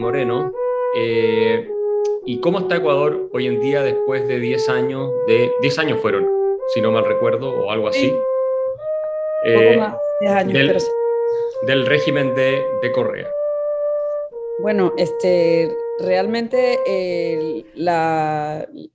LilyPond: \new Staff \with { instrumentName = "horn" } { \time 4/4 \tempo 4 = 109 fis'4 b'4 ais'4 gis'4 | fis'2 gis'2 | a'4 b'4. a'8 g'4 | c''4. b'8 c''2 |
dis''2 d''4 ais'4~ | ais'4 c''2. | d''2 ais'2~ | ais'2 c''4 ais'4 | }